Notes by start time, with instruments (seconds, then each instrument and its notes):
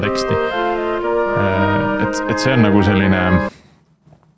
0.00 bassoon C4, clarinet G4, oboe C5, flute D#5
0.26 bassoon A#3
0.50 bassoon A3, clarinet F4, flute F5
0.75 flute D#5
1.01 bassoon A#3, oboe A#4, flute D5
1.25 bassoon G#3
1.49 bassoon G3, clarinet D#4, flute D#5
1.74 flute D5
2.02 bassoon G#3, flute C5
2.25 oboe G#4
2.50 bassoon D#3, flute A#4
2.77 oboe G4
2.99 bassoon G#3, oboe G#4, flute C5
3.27 bassoon G3